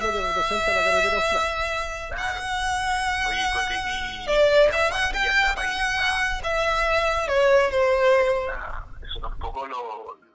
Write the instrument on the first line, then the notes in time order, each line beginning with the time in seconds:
violin
0.00 E5
2.17 F#5
4.26 D5
4.72 E5
4.91 F#5
5.13 G5
5.56 F#5
6.43 E5
7.27 C#5
7.70 C5